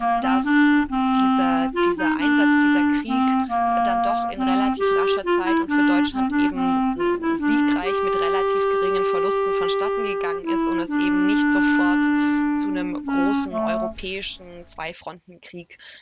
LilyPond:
\new Staff \with { instrumentName = "clarinet" } { \time 4/4 \tempo 4 = 138 ais8 c'8 d'4 c'2 | f'8 dis'8 d'2 c'4 | ais2 c'4 g'4 | f'8 e'8 d'4 c'8 d'8 c'4 |
f'8 e'8 d'4 g'2~ | g'1 | e'4 d'2.~ | d'2 cis'4 a4 | }